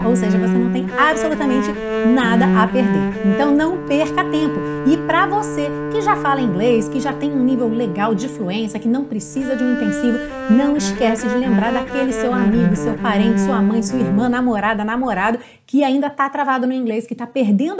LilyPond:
\new Staff \with { instrumentName = "cello" } { \time 4/4 \tempo 4 = 134 fis2 b8 a8 gis4 | a4 fis4 g4 a4 | d1~ | d1~ |
d1~ | d4 d'2 c'4 | g8 a8 b8 g8 c'8 b8 a8 g8 | f8 d8 g2 c4 | }